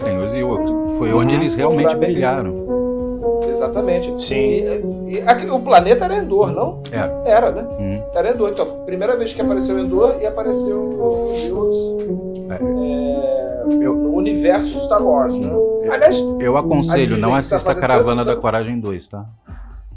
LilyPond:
\new Staff \with { instrumentName = "tuba" } { \time 4/4 \tempo 4 = 112 cis'4 dis'4 e'4 ais4 | fis4 b4 ais4 b4 | gis4 fis2. | cis4 cis'2.~ |
cis'4. c'4 cis'4 b8~ | b8 ais4 gis4 fis4 b8~ | b8 cis'4 d'2 cis'8 | b4 a4 b4 e4 | }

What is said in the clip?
Tem os Ewoks. Foi uhum. onde eles realmente brilharam. Exatamente. Sim. E, e aqui, o planeta era Endor, não? Era. Era, né? Uhum. Era Endor. Então, primeira vez que apareceu Endor e apareceu os Ewoks é, é, eu, no universo Star Wars, né? Eu, Aliás, eu aconselho, não assista tá a Caravana da Coragem 2, tá?